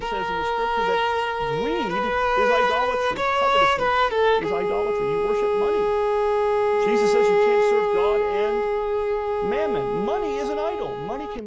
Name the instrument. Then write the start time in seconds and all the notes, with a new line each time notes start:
violin
0.00 A#4
1.89 B4
3.17 C#5
3.79 B4
4.10 A4
4.43 G#4